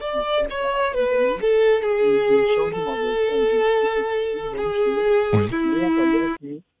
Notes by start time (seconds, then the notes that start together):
0.00 D5
0.50 C#5
0.93 B4
1.41 A4
1.82 G#4
2.72 A4
4.57 G#4
5.51 E4